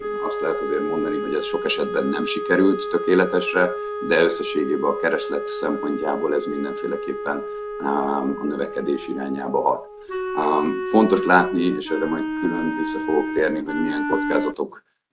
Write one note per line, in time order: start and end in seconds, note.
0.00 10.06 G#4
10.08 11.84 F#4
11.84 13.63 D#4
13.64 14.54 D4